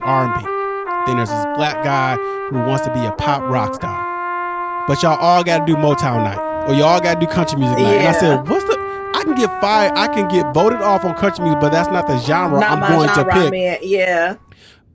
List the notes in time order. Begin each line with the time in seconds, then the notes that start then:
0.00 F4
0.44 G4
0.86 F4
1.27 D4
1.70 D#4
1.90 F4
2.10 G4
2.54 D#4
3.18 D4
3.37 C4
3.80 F4
5.48 D4
5.70 D#4
5.90 F4
6.12 D4
6.35 D#4
7.60 D4
8.46 G4
9.28 F#4
9.70 D4
10.57 E4
11.38 D4
12.26 C#4
12.70 F#4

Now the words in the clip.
R and B. Then there's this black guy who wants to be a pop rock star. But y'all all got to do Motown night, or y'all got to do country music night. And I said, "What's the? I can get fired. I can get voted off on country music, but that's not the genre Not I'm going genre, to pick." man. Yeah.